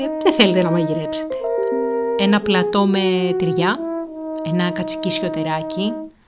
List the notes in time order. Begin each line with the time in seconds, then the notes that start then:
0.00 D#4
1.39 A#4
2.40 G#4
2.76 F#4
3.73 E4
4.06 D#4